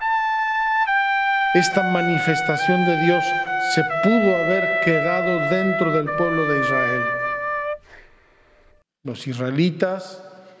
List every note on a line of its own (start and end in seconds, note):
0.00 0.87 A5
0.87 1.73 G5
1.73 2.58 F#5
2.58 3.45 G5
3.46 3.89 F#5
3.89 6.06 E5
6.06 7.79 D5